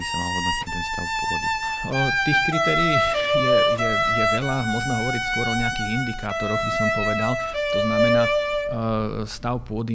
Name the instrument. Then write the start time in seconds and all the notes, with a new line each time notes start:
violin
0.00 A#5
0.66 A5
1.92 G5
2.52 E5
3.14 D5
3.78 E5
4.41 F#5
6.29 E5
7.53 D5